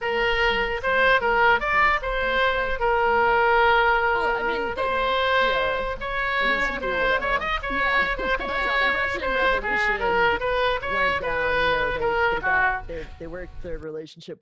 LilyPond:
\new Staff \with { instrumentName = "oboe" } { \time 4/4 \tempo 4 = 150 ais'2 c''4 ais'4 | d''4 c''2 ais'4~ | ais'1 | c''2. cis''4~ |
cis''4 c''4 cis''8 dis''8 cis''4~ | cis''8 c''8 cis''2 c''4 | gis'4 ais'4 b'4 cis''4 | b'2 ais'4 fis'4 | }